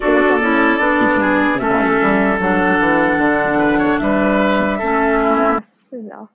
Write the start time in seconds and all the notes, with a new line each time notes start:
0.00 D4 F#4 A4 D5
0.41 C#4 E4
0.78 B3 D4
1.20 G#4
1.57 A3 C#4 A4 E5
2.02 G3
2.39 F#3 D4 F#5
2.79 E3
3.17 D3
3.58 B4
3.78 C#5
3.98 G3 B4 E5
4.78 A3 C#4 A4
5.22 E4